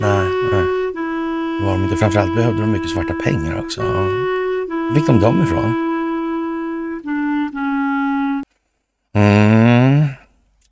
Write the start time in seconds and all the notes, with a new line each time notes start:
0.00 F#4
0.93 E4
3.77 F#4
4.67 E4
7.03 D4
7.52 C#4